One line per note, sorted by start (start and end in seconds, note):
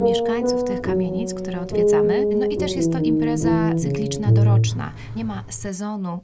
0.00 0.41 A#3
0.41 0.83 B3
0.85 1.70 F#3
1.71 2.56 G#3
2.58 2.76 F#3
2.76 2.97 E3
2.97 3.40 D#3
3.41 3.82 E3
3.82 4.25 C#3
4.25 4.67 A2